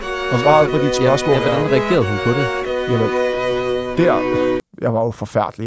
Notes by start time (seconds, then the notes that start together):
0.00 A#3 F#4 C#5 F#5
0.64 B3 B4 D#5
1.32 A#3 G#4
1.66 G#3 E5
1.97 A#3 F#4 C#5 F#5
2.64 B3 B4 D#5
3.34 B2
3.95 D#4 F#4 B4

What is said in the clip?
Svaret på dit spørgsmål ja, ja, hvordan er- reagerede hun på det? Jamen, der, jeg var jo forfærdelig.